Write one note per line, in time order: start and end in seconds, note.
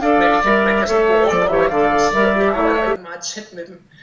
0.00 0.43 D4
0.00 0.43 A4
0.00 0.86 D5
0.00 0.43 F5
0.44 0.86 G3
0.44 0.86 A#4
0.44 1.28 E5
0.86 1.30 A3
0.86 1.49 A4
0.86 1.27 C#5
1.27 1.48 F3
1.27 1.49 D5
1.27 1.48 D5
1.48 1.69 E3
1.48 1.70 G4
1.48 1.69 C#5
1.48 1.69 E5
1.69 2.12 D3
1.69 2.12 A4
1.69 2.52 D5
1.69 2.11 F5
2.12 2.56 G3
2.12 2.34 A#4
2.12 2.96 E5
2.36 2.55 G4
2.52 2.96 A3
2.52 2.76 E4
2.52 2.95 C#5
2.79 2.87 A4
2.87 2.96 G4